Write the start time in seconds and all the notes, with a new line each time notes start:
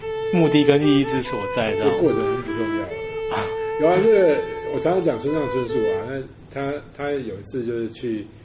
0.00 A4
0.81 G4
1.02 A4
1.23 B4
1.66 A4
2.04 G4
2.46 E4
2.88 A4
5.26 B4
5.67 A4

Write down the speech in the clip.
目的跟意义之所在，这过程很不重要了。有啊，这个我常常讲村上春树啊，那他他有一次就是去